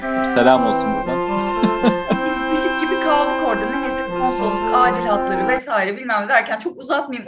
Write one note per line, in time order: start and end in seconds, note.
0.00 0.51 C4
0.00 1.03 C4
0.00 0.51 G4
0.00 0.26 E5
0.26 0.51 F#5
0.52 1.03 E3
0.52 5.32 C5
0.52 1.05 G5
1.03 1.27 F3
1.03 2.04 F4
1.03 2.06 A5
1.27 1.52 G3
1.54 1.79 A3
1.80 2.05 F3
2.05 4.08 C4
2.05 4.08 E4
2.05 4.09 G5
4.08 4.33 F3
4.08 5.34 F4
4.08 5.09 A5
4.37 4.59 G3
4.59 4.84 A3
4.84 5.09 F3
5.09 5.59 C4
5.09 5.59 G5
5.32 5.59 E4
5.32 5.58 A#4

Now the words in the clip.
Selam olsun buradan. Biz düdük gibi kaldık orada. Neyse konsolosluk, acil hatları vesaire bilmem derken çok uzatmayayım.